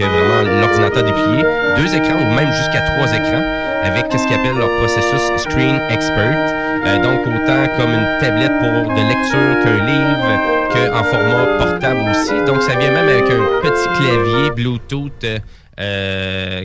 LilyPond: <<
  \new Staff \with { instrumentName = "oboe" } { \time 4/4 \tempo 4 = 132 dis''4 d''4 dis''4 f''4 | g''1~ | g''4 a''4 ais''2 | g''2. f''4 |
g''2.~ g''8 gis''8~ | gis''4. g''2 f''8~ | f''2 g''4 f''4 | g''4 dis''4 f''4 d''4 | }
  \new Staff \with { instrumentName = "trumpet" } { \time 4/4 b'4 ais'2.~ | ais'1~ | ais'4 c''4 d''2 | ais'1~ |
ais'2.~ ais'8 c''8~ | c''8 ais'2 c''4. | ais'4 gis'4 g'8 a'8 b'8 c''8 | d''4. c''16 ais'16 c''4. ais'8 | }
  \new Staff \with { instrumentName = "horn" } { \time 4/4 gis'8 fis'8 f'4 dis'4. d'8 | dis'1~ | dis'2 f'2 | dis'2. f'4 |
dis'1~ | dis'8 f'4 dis'2~ dis'8 | d'2 dis'4 gis'4 | g'2 f'2 | }
  \new Staff \with { instrumentName = "tuba" } { \time 4/4 gis4 ais8 gis8 g8 dis8 ais4 | dis2. dis'4 | cis'4 c'4 ais2 | dis2 dis'4 d'4 |
dis'4 dis8 dis'4 d'4 c'8~ | c'8 d'4 dis'8 d'8 c'8 ais8 gis8 | ais8 gis8 g8 f8 c'8 dis'8 d'8 c'8 | b8 g8 c'8 ais8 a8 f8 ais4 | }
>>